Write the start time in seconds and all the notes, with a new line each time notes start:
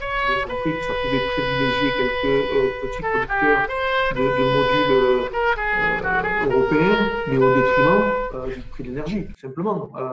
0.00 C#5
0.48 B4
3.02 A4
3.28 G4
3.68 C5
4.15 B4
5.32 A#4
5.56 G#4
6.03 F#4
6.22 G#4
6.50 A#4
7.40 B4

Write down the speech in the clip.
a bien compris que ça pouvait privilégier quelques euh, petits producteurs de, modules européens, mais au détriment du prix de l'énergie, tout simplement.